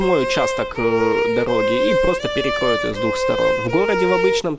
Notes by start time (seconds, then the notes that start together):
0.00 C5
0.75 A#4
1.46 C5
2.20 D5
2.95 C5
3.68 A#4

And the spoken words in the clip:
мой участок э, дороги, и просто перекроет ее с двух сторон. В городе в обычном